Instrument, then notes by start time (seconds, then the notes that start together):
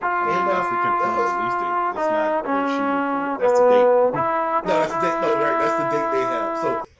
trombone
0.02 F4
1.95 D#4
2.45 C#4
3.39 B3
4.14 E4
4.64 D#4
4.89 E4